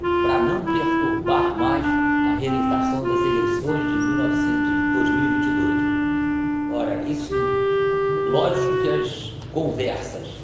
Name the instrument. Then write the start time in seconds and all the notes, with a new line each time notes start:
clarinet
0.00 F4
0.63 E4
1.22 F4
1.54 E4
1.80 D4
2.42 C4
3.01 F4
3.63 D4
7.28 G4
8.49 F#4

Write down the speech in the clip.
para não perturbar mais a realização das eleições de 1900, de 2022. Ora, isso, lógico que as conversas